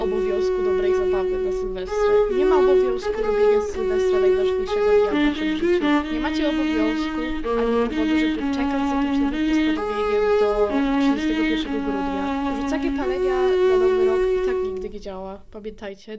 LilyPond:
\new Staff \with { instrumentName = "viola" } { \time 4/4 \tempo 4 = 129 fis'1 | gis'4 fis'4. gis'16 a'16 gis'4 | fis'2 gis'4 d'8 dis'8 | f'8 d'8 dis'2. |
ais4 dis'4 cis'2 | dis'4 gis'2 cis'4 | dis'4 cis'2. | fis'1 | }